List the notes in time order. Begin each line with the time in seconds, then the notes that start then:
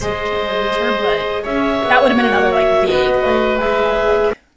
0.00 G#3 G#4 C5 D#5
1.42 C#4 C#5 E5
1.83 B3
2.15 A#3 F#4 F#5
2.51 E5
2.87 B3 B4 D#5
3.25 A3
3.58 G#3 G#4 E5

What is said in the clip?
so you can't really lose her but that would have been another like big like wow like